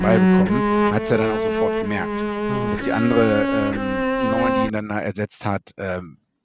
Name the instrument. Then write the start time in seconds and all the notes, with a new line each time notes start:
cello
0.00 F#3
0.49 G#3
0.93 A3
1.85 G#3
2.80 C#4
3.75 C4